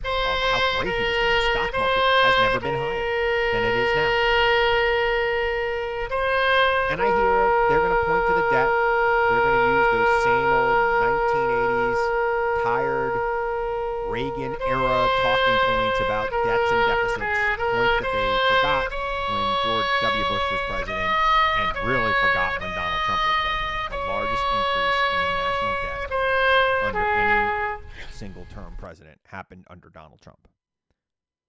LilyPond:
\new Staff \with { instrumentName = "oboe" } { \time 4/4 \tempo 4 = 69 c''4 ais'4 c''4 ais'4~ | ais'2. c''4 | ais'1~ | ais'1~ |
ais'8. c''2 ais'4 gis'16~ | gis'16 ais'8 c''4 cis''2~ cis''16 | dis''4 cis''4 dis''4. cis''8~ | cis''2 c''4 gis'4 | }